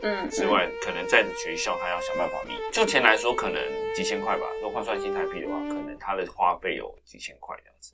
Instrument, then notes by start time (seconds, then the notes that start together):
violin
0.00 A#4
0.30 A4
0.57 A#4
1.64 C5
2.46 A#4
2.58 A4
2.73 A#4
3.29 A4
4.89 G4
5.43 D4